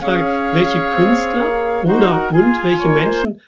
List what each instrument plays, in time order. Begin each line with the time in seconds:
0.00 bassoon C#4, clarinet G#4, oboe C#5, flute F5
0.91 bassoon C4
1.37 bassoon A#3
1.85 bassoon D#4, clarinet F#4, oboe C5, flute F#5
2.10 oboe A#4
2.32 clarinet F4, bassoon F4, oboe G#4, flute G#5
2.78 bassoon A#3, oboe C#5
3.04 oboe C5